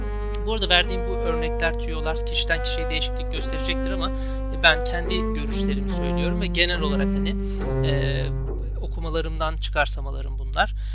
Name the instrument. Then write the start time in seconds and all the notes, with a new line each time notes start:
double bass
0.00 G#3
0.84 A#3
2.52 B3
3.39 C4
4.62 B3
5.07 A3
5.51 G3
5.90 F3
6.78 G3
7.64 C3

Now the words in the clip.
Bu arada verdiğim bu örnekler, tüyolar kişiden kişiye değişiklik gösterecektir ama e, ben kendi görüşlerimi söylüyorum ve genel olarak hani e, okumalarımdan çıkarsamalarım bunlar.